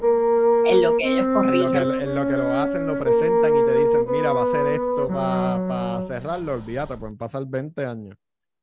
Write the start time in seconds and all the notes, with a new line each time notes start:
0.00 A#3
1.01 C4
2.02 C#4
3.03 A#3
4.04 B3
5.07 F#3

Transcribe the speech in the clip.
en lo que ellos corrigen. En lo que, lo, hacen, lo presentan y te dicen, mira, va a ser esto para cerrarlo, olvídate, pueden pasar 20 años.